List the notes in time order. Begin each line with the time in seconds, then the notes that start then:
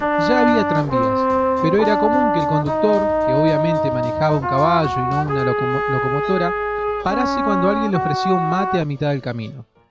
0.00 D4
0.90 C4
1.80 D4
2.65 D#4
4.42 F4
4.82 F#4
5.28 G#4
7.07 C#4
7.92 F#4